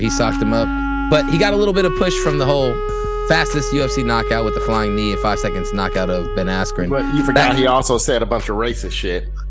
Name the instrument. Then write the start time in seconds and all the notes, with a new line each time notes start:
clarinet
0.00 C#4
1.70 F#4
2.58 G#4
6.87 C#4